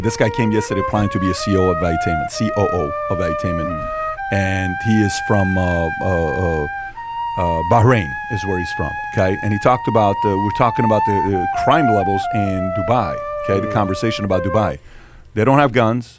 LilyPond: \new Staff \with { instrumentName = "flute" } { \time 4/4 \tempo 4 = 130 ais'4. c''8 cis''4 dis''4 | f''4 dis''4 d''2 | dis''4 g''2.~ | g''2. ais''4~ |
ais''4 gis''2.~ | gis''4 ais''2 a''4~ | a''8 g''8 f''4 g''8 f''8 e''4 | d''2. c''4 | }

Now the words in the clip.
This guy came yesterday applying to be a CEO at Valuetainment, COO of Valuetainment, and he is from uh, uh, uh, uh, Bahrain, is where he's from. Okay, and he talked about uh, we're talking about the uh, crime levels in Dubai. Okay, the conversation about Dubai. They don't have guns.